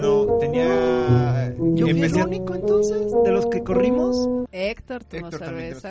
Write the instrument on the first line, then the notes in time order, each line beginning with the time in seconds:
tuba
0.00 G#3
0.27 A#3
0.53 B3
1.07 B2
1.58 E3
2.12 F#3
2.62 G#3
3.12 A#3
3.71 B3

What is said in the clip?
No, tenía... Yo fui el único entonces de los que corrimos. Héctor tomó Héctor también cerveza.